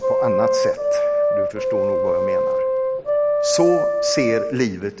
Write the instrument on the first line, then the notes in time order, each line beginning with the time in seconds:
horn
0.00 C5
0.77 D5
1.55 C5
3.04 D5